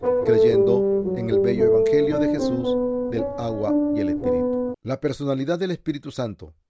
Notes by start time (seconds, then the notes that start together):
0.03 B3
0.25 A3
0.51 G3
1.04 F#3
1.29 G3
1.58 A3
2.11 D4
2.38 C4
2.62 B3
3.16 C#4
3.66 D4
4.23 B3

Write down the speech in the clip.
creyendo en el bello Evangelio de Jesús del agua y el Espíritu. La personalidad del Espíritu Santo.